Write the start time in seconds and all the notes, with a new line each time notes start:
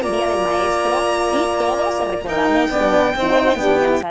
0.00 A#3 F4 D5 A#5
2.25 D#4 A#4 G5
2.69 B3 D4 D5
3.15 C4 D#4 C5
3.56 B3 D4 G4
3.82 E4